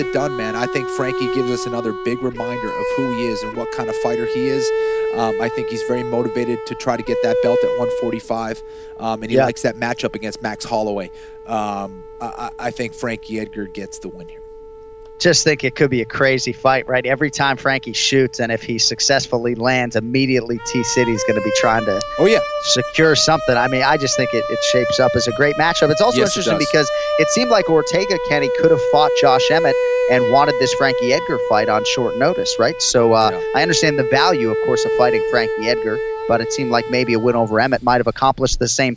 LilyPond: \new Staff \with { instrumentName = "violin" } { \time 4/4 \tempo 4 = 51 fis'2 b'4 a'4~ | a'2 b'4 a'4~ | a'1~ | a'1~ |
a'4. ais'8 c''8 d''4 dis''8~ | dis''8 d''4 dis''4 d''4 b'8~ | b'1 | a'1 | }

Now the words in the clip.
it done, man. I think Frankie gives us another big reminder of who he is and what kind of fighter he is. Um, I think he's very motivated to try to get that belt at 145, um, and he yeah. likes that matchup against Max Holloway. Um, I, I think Frankie Edgar gets the win here just think it could be a crazy fight, right? Every time Frankie shoots, and if he successfully lands, immediately T City's going to be trying to oh yeah secure something. I mean, I just think it, it shapes up as a great matchup. It's also yes, interesting it because it seemed like Ortega Kenny could have fought Josh Emmett and wanted this Frankie Edgar fight on short notice, right? So uh, yeah. I understand the value, of course, of fighting Frankie Edgar. But it seemed like maybe a win over Emmett might have accomplished the same